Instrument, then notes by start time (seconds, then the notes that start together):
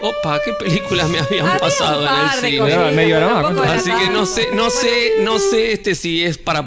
violin
0.00 D5
0.62 C#5
2.49 A4
3.48 G4
3.73 F#4
4.40 B4
5.02 A4
5.30 G4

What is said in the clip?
opa, ¿qué películas me habían Había un pasado en el de cine? cositas. Hora más, Así que no sé, no Bueno, sé, no sé este si es para